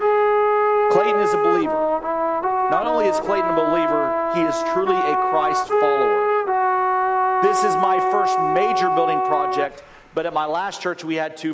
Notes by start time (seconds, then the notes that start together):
0.00 G#4
1.63 D#4
2.01 E4
2.42 F#4
2.83 D#4
3.24 E4
4.85 F#4
5.69 G#4
6.46 F#4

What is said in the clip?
Clayton is a believer. Not only is Clayton a believer, he is truly a Christ follower. This is my first major building project, but at my last church, we had two